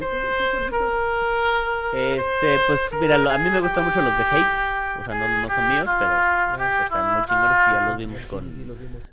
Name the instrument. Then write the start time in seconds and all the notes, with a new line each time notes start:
oboe
0.00 C5
0.71 A#4
2.17 C5
2.90 A#4
3.28 G#4
3.62 G4
5.11 G#4
5.48 G4
5.85 F4
6.58 G4
6.89 E4
7.27 F4